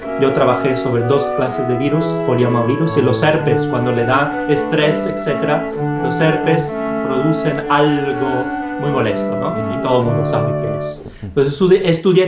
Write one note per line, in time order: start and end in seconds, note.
0.00 0.95 A#3
0.00 0.98 C#4
0.00 1.48 F#4
0.00 0.95 E5
0.95 1.43 B3
0.95 1.90 B3
0.95 1.46 D5
1.45 1.89 G#3
1.45 1.92 E4
1.45 2.39 E5
1.89 2.37 E3
1.89 3.33 E4
1.89 2.37 G#4
2.37 2.87 A3
2.37 4.28 A4
2.37 3.34 C#5
2.87 3.34 A2
3.35 3.83 D3
3.35 5.26 D4
3.35 4.77 F#5
3.84 4.07 D4
4.07 4.31 C#4
4.29 4.54 B3
4.29 5.24 B4
4.54 4.78 A3
4.77 5.25 G3
4.77 5.72 E5
5.24 5.74 A3
5.24 5.74 C#4
5.24 8.57 A4
5.75 5.96 D3
5.75 6.69 D4
5.75 6.68 F#5
5.96 6.20 E3
6.21 6.45 F#3
6.46 6.66 D3
6.66 7.61 A3
6.66 7.64 C#4
6.66 7.63 E5
7.63 8.10 D4
7.63 9.55 D4
7.63 9.06 F#5
8.13 8.60 C#4
8.60 8.82 B3
8.60 9.54 B4
8.82 9.06 A3
9.07 9.53 G3
9.07 10.02 E5
9.53 10.01 A3
9.53 10.02 C#4
9.53 9.77 A4
9.77 10.01 G4
10.01 10.98 D3
10.01 10.97 A3
10.01 10.96 F#4
10.01 10.98 D5